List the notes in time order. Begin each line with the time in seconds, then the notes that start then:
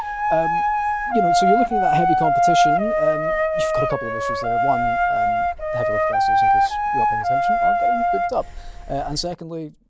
0.00 G#5
1.11 F5
1.68 F#5
2.24 F5
2.78 D#5
3.89 C#5
4.43 F5
5.58 D#5
6.12 G5
6.69 G#5
7.22 F5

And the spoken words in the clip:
Um, you know, so you're looking at that heavy competition. Um, you've got a couple of issues there. One, um, heavy lift vessels, in case you're not paying attention, are getting booked up. Uh, and secondly,